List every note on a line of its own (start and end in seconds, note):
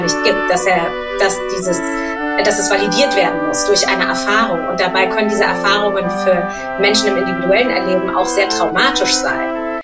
0.00 0.55 D4
0.00 1.07 F#4
0.00 0.54 A4
0.00 1.61 D5
0.54 1.62 B3
0.54 1.63 B4
1.09 1.36 G4
1.36 1.63 F#4
1.61 2.16 C#4
1.61 2.18 E4
1.61 2.75 A4
1.61 2.16 E5
2.16 2.72 D4
2.16 3.82 D4
2.16 2.70 F#5
2.72 3.83 B3
2.72 4.89 G4
2.72 3.26 G5
3.26 3.80 D5
3.81 5.99 C4
3.81 4.91 C4
3.81 5.43 E5
4.89 5.45 A3
4.89 5.98 A4
5.43 6.00 F3
5.43 6.52 D5
5.99 6.54 G3
5.99 6.54 B3
5.99 8.17 G4
6.52 7.62 C3
6.52 7.62 C4
6.52 8.16 E5
7.62 8.17 C4
7.62 8.71 E4
8.17 8.45 B3
8.17 8.72 C5
8.17 9.28 F#5
8.46 8.73 A3
8.71 8.99 B3
8.71 9.26 D#4
8.71 9.25 B4
8.99 9.81 C4
9.25 9.81 E4
9.25 9.52 G4
9.25 9.81 E5
9.53 9.81 A4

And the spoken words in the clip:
nicht gibt, dass er, dass dieses dass es validiert werden muss durch eine Erfahrung. Und dabei können diese Erfahrungen für Menschen im individuellen Erleben auch sehr traumatisch sein.